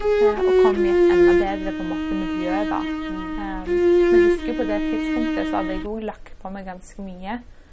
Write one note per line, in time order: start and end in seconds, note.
0.00 0.36 G#4
0.36 0.73 F#4
0.75 1.45 F4
1.45 3.65 D#4
3.66 4.37 F4
4.37 5.84 D#4